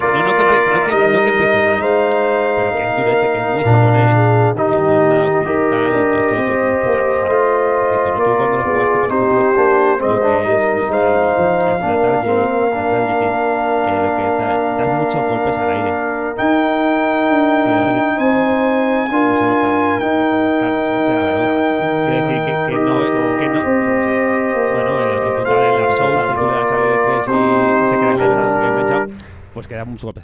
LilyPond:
<<
  \new Staff \with { instrumentName = "trumpet" } { \time 4/4 \tempo 4 = 66 d''4 dis''4 f''2~ | f''4 dis''2.~ | dis''4 d''4 c''4 dis''4 | f''1~ |
f''2 g''2 | gis''2 g''2~ | g''4 dis''2. | f''4 d''4 c''4 ais'4 | }
  \new Staff \with { instrumentName = "horn" } { \time 4/4 ais'2 c''4 ais'4~ | ais'8 gis'8 g'4 ais'4 c''4~ | c''4 ais'8 gis'8 g'4 c''8 ais'8 | c''4 ais'2.~ |
ais'1 | c''4 ais'2.~ | ais'2 c''2~ | c''4 ais'4 g'2 | }
  \new Staff \with { instrumentName = "trombone" } { \time 4/4 f'4 dis'2. | d'4 dis'4 g'2 | f'2 dis'8 d'8 c'16 d'16 dis'8~ | dis'4 d'8 c'8 d'2~ |
d'2 dis'2~ | dis'4 f'4 dis'2~ | dis'4 g'2. | f'2 dis'4 d'4 | }
  \new Staff \with { instrumentName = "tuba" } { \time 4/4 ais4 g4 gis4 ais4 | ais,4 dis4 dis'8 d'8 c'8 ais8 | a4 ais8 b8 c'8 ais8 gis8 g8 | gis8 f8 ais2.~ |
ais2 dis'4 d'4 | c'4 d'4 dis'2 | dis4 dis'4 c'4 ais4 | a4 ais4 c'4 g4 | }
>>